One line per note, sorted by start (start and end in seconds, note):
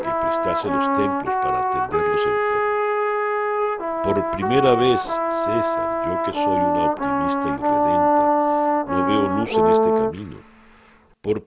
0.00 0.63 E4
0.64 1.26 C#4
1.26 1.89 F#4
1.91 3.79 G#4
3.79 4.41 E4
4.41 5.04 F#4
5.08 6.33 E4
6.33 6.96 D4
6.99 7.60 C#4
7.60 8.85 D4
8.85 9.49 C#4
9.50 10.13 A3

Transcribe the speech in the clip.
que prestase los templos para atender los enfermos. Por primera vez, César, yo que soy una optimista y redenta, no veo luz en este camino. Por